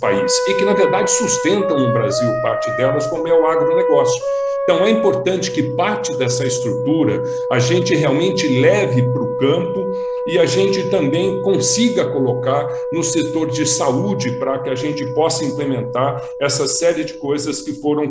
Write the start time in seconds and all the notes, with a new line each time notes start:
0.01 B4
1.57 C#5
2.10 D#5
3.15 B4
4.20 C#5
5.27 B4